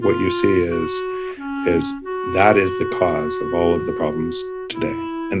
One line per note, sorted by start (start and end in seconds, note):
0.00 0.67 F4
0.67 1.35 F#4
1.36 2.02 C#4
2.02 4.71 F#4
4.71 5.39 E4